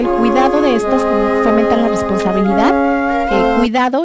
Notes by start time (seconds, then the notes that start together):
0.00 C#3 F4 G#4 C#5
0.81 G#3 C4 D#5
2.43 C#4 F5
3.09 A#4
3.27 A3 C4 C5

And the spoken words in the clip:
el cuidado de estas fomenta la responsabilidad, eh, cuidado